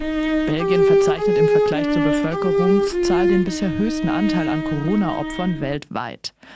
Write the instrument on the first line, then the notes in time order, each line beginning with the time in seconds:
viola
0.00 D#4
0.58 G4
1.17 G#4
1.72 D4
2.32 G4
2.91 F4
3.46 D#4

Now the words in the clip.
Belgien verzeichnet im Vergleich zur Bevölkerungszahl den bisher höchsten Anteil an Corona-Opfern weltweit.